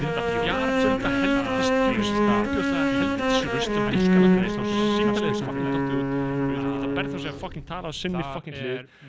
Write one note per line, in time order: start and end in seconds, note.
0.00 0.49 A#3
0.51 1.00 C4
1.01 1.45 C#4
1.45 1.94 C4
1.96 2.45 G#3
2.45 3.19 C#4
3.19 3.43 C4
3.43 3.66 A#3
3.66 3.91 G#3
3.94 4.43 F#3
4.44 5.41 G#3
5.41 7.38 C#3